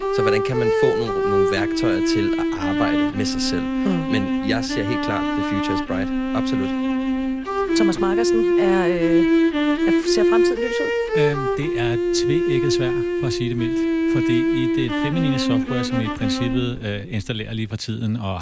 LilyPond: \new Staff \with { instrumentName = "viola" } { \time 4/4 \tempo 4 = 115 g'4 a'4 g'4 e'4~ | e'4 d'4 c'2~ | c'4 d'2~ d'16 c'8.~ | c'2~ c'16 g'8 e'8 f'8.~ |
f'4~ f'16 e'4 d'8 e'8 f'8.~ | f'16 ais'4 a'8 g'8 f'4.~ f'16~ | f'2 e'2~ | e'8 d'8 c'4 b8 c'16 d'16 c'4 | }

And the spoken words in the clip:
Så hvordan kan man få nogle, nogle værktøjer til at arbejde med sig selv? Mm. Men jeg ser helt klart, the future is bright. Absolut. Thomas Markersen, er, øh, er, ser fremtiden løs ud? Øhm, det er tvækket svær, for at sige det mildt. Fordi i det feminine software, som vi i princippet øh, installerer lige for tiden, og